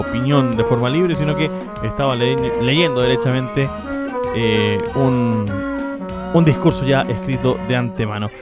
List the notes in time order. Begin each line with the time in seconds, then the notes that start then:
0.00 C#4
0.29 C4
0.55 A#3
0.85 G#3
1.10 F#3
1.65 G#3
2.17 A#3
2.74 B3
3.00 A#3
3.28 G#3
3.82 C#4
4.11 B3
4.38 A#3
4.91 B3
5.46 C#4
5.98 F#3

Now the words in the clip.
opinión de forma libre, sino que estaba leyendo derechamente eh, un, un discurso ya escrito de antemano.